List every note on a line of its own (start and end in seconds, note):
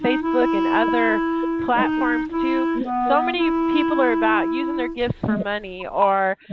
0.00 0.21 D#4
0.21 1.70 E4
1.73 2.27 D#4
2.29 2.81 E4
2.81 3.35 B3
3.35 4.97 E4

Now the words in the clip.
Facebook and other platforms too. So many people are about using their gifts for money or